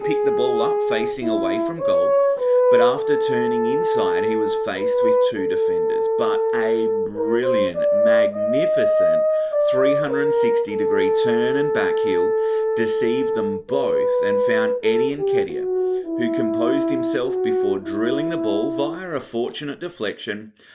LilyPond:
\new Staff \with { instrumentName = "horn" } { \time 4/4 \tempo 4 = 101 gis'2 e'4 cis''4 | b'4 a'2. | b'4 a'2. | ais'8 c''8 d''4 dis''2 |
d''4 ais'4 a'2~ | a'2. b'4~ | b'4 a'8 g'8 fis'4 e'4~ | e'4 fis'4 e'2 | }